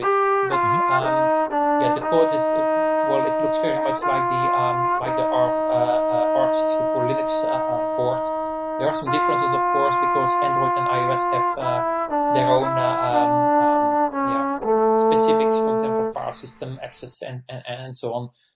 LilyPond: \new Staff \with { instrumentName = "trombone" } { \time 4/4 \tempo 4 = 119 g'4 f'4 dis'4 d'4 | dis'1 | f'2 dis'2~ | dis'1~ |
dis'2 f'2~ | f'2. e'4 | d'4 e'4 d'2 | cis'4 a2. | }